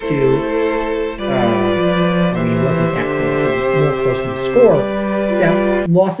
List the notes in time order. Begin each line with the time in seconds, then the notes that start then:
0.00 A3 E4 A4 C5
1.18 G3 F4 B4 D5
1.76 F3
2.33 E3 G4 C5 E5
2.95 D3
3.53 C3
4.69 G3 B4 D5
5.29 F4